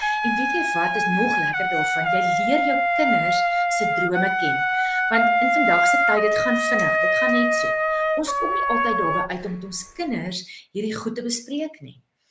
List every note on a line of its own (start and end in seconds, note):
0.00 1.53 G#5
1.53 2.05 F#5
2.05 4.11 F5
4.13 5.13 F#5
5.13 6.16 F5
6.16 8.22 D#5
8.26 9.30 C#5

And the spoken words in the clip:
En weet jy wat is nog lekker daarvan? Jy leer jou kinders se drome ken. Want in vandag se tyd dit gaan vinnig, dit gaan net so. Ons kom nie altyd daarby uit om met ons kinders hierdie goed te bespreek nie.